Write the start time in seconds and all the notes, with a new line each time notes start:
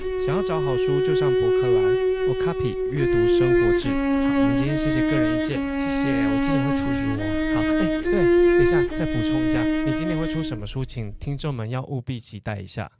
0.00 F#4
2.97 F4
3.82 C#4
4.66 D#4
5.52 C#4
7.18 D#4
8.04 F4
8.90 D#4